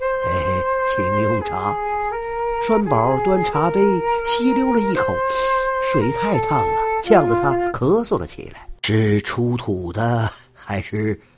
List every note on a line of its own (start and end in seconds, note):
0.00 1.41 C5
1.41 2.11 G#4
2.11 2.82 A#4
2.85 3.53 G#4
3.53 4.94 A#4
4.94 6.00 C5
6.00 6.32 A#4
6.32 7.03 A4
7.04 7.75 F4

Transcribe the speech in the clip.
嘿嘿，请用茶。栓宝端茶杯，吸溜了一口，水太烫了，呛得他咳嗽了起来。是出土的还是